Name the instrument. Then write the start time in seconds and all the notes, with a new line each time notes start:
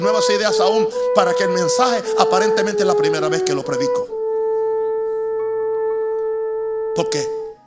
horn
0.00 B4
0.47 A4
0.91 B4
2.04 A4
2.70 G#4
3.15 F#4
3.62 B4
4.08 A4